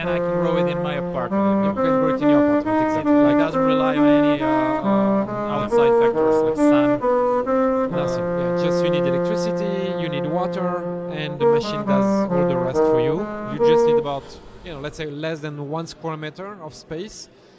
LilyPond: \new Staff \with { instrumentName = "bassoon" } { \time 4/4 \tempo 4 = 137 f2. g4 | c'4 d'4 dis'4 d'4 | c'4 d'4 dis'4 g4 | gis4 ais4 dis4 d'4 |
b4 c'4 f2~ | f1~ | f2 ais8 gis8 g4 | f4 dis4 gis4 ais4 | }